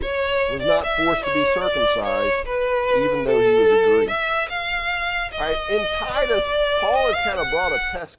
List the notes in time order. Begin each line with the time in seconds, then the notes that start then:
0.02 C#5
0.59 D5
0.83 E5
1.22 C#5
1.61 D5
2.03 C#5
2.45 B4
3.26 A4
4.07 E5
4.49 F5
5.31 D#5
6.13 D5
6.95 D#5
7.13 F5
7.36 F#5